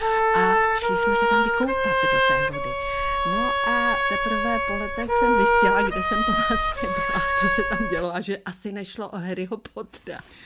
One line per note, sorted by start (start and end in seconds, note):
0.00 0.81 A4
0.81 1.66 A#4
1.67 2.51 C5
2.52 5.05 C#5
5.07 5.90 A#4
5.90 6.75 D#5
6.75 8.02 C#5